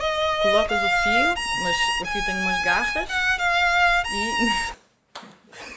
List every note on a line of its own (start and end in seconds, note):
0.00 0.67 D#5
0.69 1.35 F5
1.35 2.03 A#5
2.04 3.06 G#5
3.08 3.38 F#5
3.38 4.04 F5
4.04 4.71 A#5